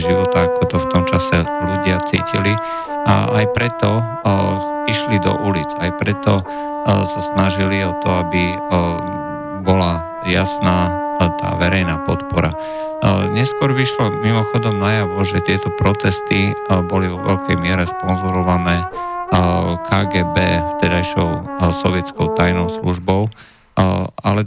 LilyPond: \new Staff \with { instrumentName = "trombone" } { \time 4/4 \tempo 4 = 84 b4 c'4 d'4 e'4 | d'8 b8 e'4 d'2~ | d'8 cis'8 d'2.~ | d'4. e'4 d'4.~ |
d'8 cis'4 dis'4 gis'4.~ | gis'1 | cis'4 fis'4. f'8 fis'8 e'8 | d'2 cis'4 a4 | }